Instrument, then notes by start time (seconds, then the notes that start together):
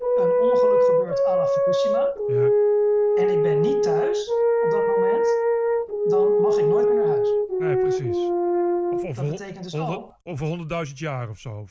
horn
0.00 B4
1.08 C#5
2.16 G#4
4.27 A#4
5.88 G#4
7.49 F#4
8.03 F4